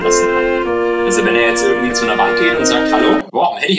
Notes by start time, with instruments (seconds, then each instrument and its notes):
0.00 tuba A3, cello C4, clarinet F4, trumpet C5
0.62 cello A#3, tuba A#3, trumpet D5
1.92 cello F4, clarinet A#4
2.56 tuba C4, cello D#4, trumpet D#5
2.88 clarinet A4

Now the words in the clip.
lassen kann. Also wenn er jetzt irgendwie zu einer Bank geht und sagt, hallo, boah, hätte ich